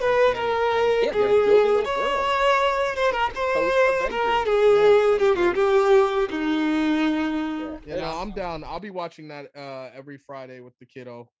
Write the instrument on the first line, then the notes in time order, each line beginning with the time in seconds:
violin
0.00 B4
0.34 A#4
1.12 G#4
1.85 C#5
2.95 C5
3.11 A#4
3.35 C5
4.10 A#4
4.45 G#4
5.19 G4
5.35 F4
5.55 G4
6.30 D#4